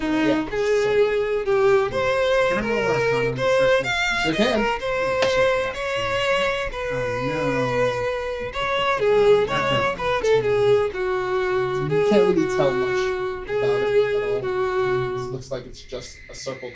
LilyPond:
\new Staff \with { instrumentName = "violin" } { \time 4/4 \tempo 4 = 125 dis'4 gis'2 g'4 | c''4. ais'4. c''4 | f''4 dis''8 ais'8 c''2 | cis''2 b'2~ |
b'4.~ b'16 cis''4 gis'4 cis''16~ | cis''8. b'8 a'8 gis'4 fis'4~ fis'16~ | fis'8. gis'4 fis'2~ fis'16 | gis'2 fis'2 | }